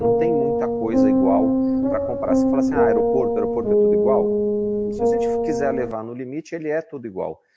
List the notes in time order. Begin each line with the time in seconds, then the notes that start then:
0.00 A#3
0.92 C4
1.82 C#4
2.28 C4
2.75 A#3
3.64 G#3
4.99 A#3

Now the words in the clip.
Não tem muita coisa igual para comparar. Você fala assim, ah, aeroporto, aeroporto é tudo igual? Se a gente quiser levar no limite, ele é tudo igual.